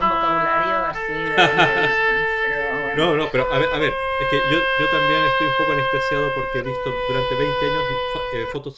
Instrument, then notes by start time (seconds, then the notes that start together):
oboe
0.00 E4
0.93 A4
3.36 B4
3.79 C5
6.64 B4